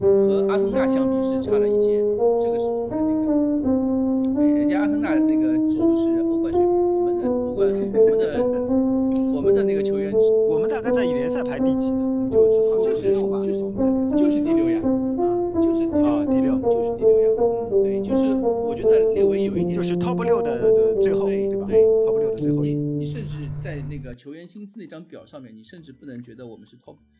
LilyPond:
\new Staff \with { instrumentName = "tuba" } { \time 4/4 \tempo 4 = 83 g4 c'4 gis4 ais4 | dis'8 d'8 c'4 d'4 dis'4 | e'4 f'4 b8 g8 a8 b8 | c'4 g4 a4 b4 |
c'4 a4 g4 c'8 d'8 | e'8 c'8 f'8 e'8 d'8 c'8 ais8 a8 | ais8 g8 c'8 ais8 a8 g8 f4 | ais8 a8 g4 a4 d4 | }